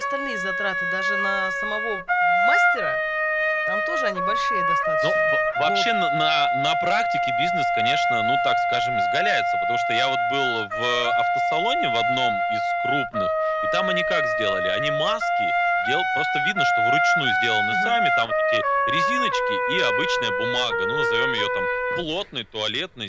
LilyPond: \new Staff \with { instrumentName = "trumpet" } { \time 4/4 \tempo 4 = 87 cis''2. f''4 | dis''2 cis''4 dis''4 | f''1~ | f''2.~ f''8 dis''8 |
f''2. dis''4~ | dis''2 f''4 fis''4 | f''4 fis''4 f''8 dis''8 cis''4 | b'2 ais'4 b'4 | }